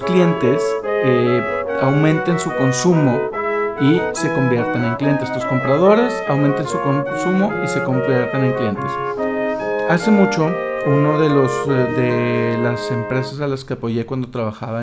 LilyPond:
<<
  \new Staff \with { instrumentName = "trumpet" } { \time 4/4 \tempo 4 = 144 cis''2 dis''4 e''4 | fis''4. e''8 dis''4 b'4 | e''4 fis''4 gis''4 fis''4 | gis''8 fis''8 e''4 dis''2 |
cis''4 fis''4 f''4 dis''4~ | dis''4 cis''4 dis''4 gis''4 | f''4 dis''2 d''4 | dis''4 c''2. | }
  \new Staff \with { instrumentName = "horn" } { \time 4/4 gis'4 cis''4 c''4 cis''4~ | cis''4 b'8 ais'8 b'4 fis'4 | gis'4 a'4 b'4. cis''8 | dis''4. cis''4. c''4 |
cis''4. c''8 cis''2 | c''4 gis'2 c''4 | ais'4 c''2 ais'4~ | ais'4 gis'2. | }
  \new Staff \with { instrumentName = "trombone" } { \time 4/4 e'2 gis'2 | cis'4 fis'2 dis'4 | e'4. dis'8 e'4 fis'8 e'8 | dis'4 e'8 gis'8 a'4 gis'8 fis'8 |
f'4 fis'4 gis'4 ais'4 | gis'8 fis'8 f'4 dis'2 | d'4 g'4 f'2 | dis'1 | }
  \new Staff \with { instrumentName = "tuba" } { \time 4/4 cis'4 a4 gis4 cis'8 b8 | ais8 gis8 fis4 b4. a8 | gis4 a8 b8 e4 dis'8 cis'8 | c'4 cis'4 fis4 gis4 |
ais4 dis4 f4 fis4 | gis4 cis4 c'4 gis4 | ais2 a4 ais8 gis8 | g8 dis8 gis2. | }
>>